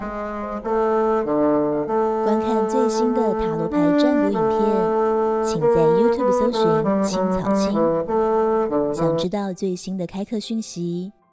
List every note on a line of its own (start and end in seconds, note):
0.00 0.60 G#3
0.64 1.25 A3
1.25 1.86 D3
1.86 3.69 A3
3.69 4.31 D4
4.33 5.57 A3
5.60 6.17 A#3
6.17 6.48 B3
6.52 6.83 A3
6.83 7.10 G3
7.10 7.41 F#3
7.43 7.72 G3
7.72 8.02 E3
8.07 8.68 A3
8.68 8.95 D3
8.95 9.24 E3